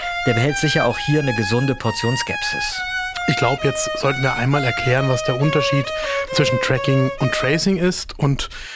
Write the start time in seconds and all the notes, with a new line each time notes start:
0.00 F5
0.48 G5
0.89 G#5
1.83 A#5
2.27 G#5
2.71 F#5
3.14 F5
3.58 D#5
4.02 F#5
4.51 F5
4.96 D#5
5.41 C#5
5.84 D#5
6.04 C#5
6.28 C5
6.74 C#5
7.17 D#5